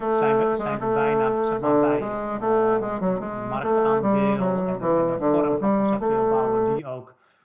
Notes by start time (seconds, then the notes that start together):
0.00 A3
0.58 G#3
0.80 A3
1.61 D3
2.00 G#3
2.40 A3
2.80 G#3
3.00 F#3
3.20 G#3
3.62 A3
4.01 G3
4.38 F#3
4.80 E3
5.19 D3
5.60 G3
5.99 A3